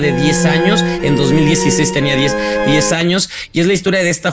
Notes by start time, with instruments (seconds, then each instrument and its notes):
0.00 cello F3, viola F4, violin B4 G#5
0.96 cello F#3, violin A#4 A#5
1.96 cello G#3, viola D#4, violin C5 G#5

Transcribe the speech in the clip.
de 10 años, en 2016 tenía 10, 10 años, y es la historia de esta